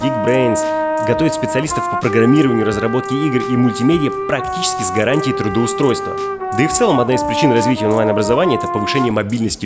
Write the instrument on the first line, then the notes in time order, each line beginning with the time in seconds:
trombone
0.00 D#4
1.69 F4
2.05 G4
4.37 F#4
5.08 G4
6.39 F#4
7.09 D4
7.75 D#4
8.41 F4